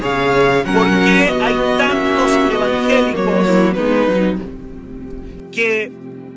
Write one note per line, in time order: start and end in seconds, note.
0.00 0.64 C#3
0.00 0.62 G#4
0.00 0.63 C#5
0.00 0.65 F5
0.64 1.25 F#3
0.64 1.26 C#4
0.64 1.27 A#4
0.64 1.26 F#5
1.25 1.87 B3
1.25 1.89 B3
1.25 3.46 F#4
1.25 1.89 D#5
1.89 2.51 A#3
1.89 2.51 C#4
1.89 2.51 E5
2.51 3.12 B3
2.51 3.13 B3
2.51 3.14 D#5
3.12 3.77 F#3
3.12 3.75 A#3
3.12 3.73 C#5
3.46 3.75 E4
3.73 4.07 G#3
3.73 4.08 B3
3.73 4.38 D#4
3.73 4.36 B4
4.07 4.38 F#3
4.07 4.40 D#4